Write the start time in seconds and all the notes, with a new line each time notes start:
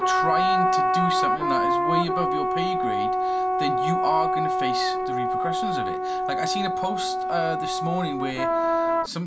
0.00 F#4
1.40 F4
2.06 F#4
8.37 E4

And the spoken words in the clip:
trying to do something that is way above your pay grade, then you are going to face the repercussions of it. Like I seen a post uh, this morning where some